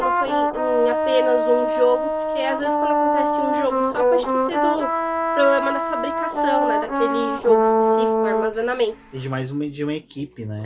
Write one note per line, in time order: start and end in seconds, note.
0.00 0.27 F4
0.27 0.54 D4
0.54 2.62 D#4
2.62 3.68 D4
3.68 3.94 C4
3.96 4.22 B3
4.25 4.51 C4
4.51 4.78 D4
4.79 6.34 E4
6.34 6.87 D4
6.88 7.41 C#4
7.47 8.53 A3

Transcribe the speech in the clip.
Não foi em apenas um jogo, porque às vezes quando acontece um jogo só pode ter sido problema da fabricação, né? Daquele jogo específico, armazenamento. E de mais uma, de uma equipe, né?